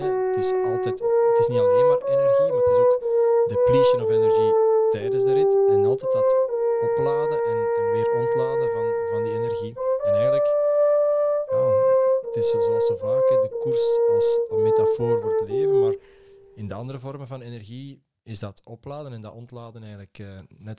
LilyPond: \new Staff \with { instrumentName = "horn" } { \time 4/4 \tempo 4 = 120 fis'2 ais'4 b'4 | cis''4 b'4 ais'4 b'4 | a'2 g'2 | c''4 ais'2.~ |
ais'2.~ ais'8 c''8 | d''2. c''4~ | c''8 ais'4. c''4 ais'4~ | ais'4 a'4 ais'8 a'8 g'4 | }